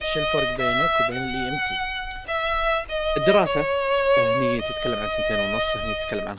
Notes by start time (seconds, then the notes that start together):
0.00 D#5
0.58 E5
1.11 F#5
2.27 E5
2.88 D#5
3.45 C#5
4.58 D#5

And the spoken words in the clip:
شو الفرق بينك وبين ال EMT؟ الدراسة هني تتكلم عن سنتين ونص هني تتكلم عن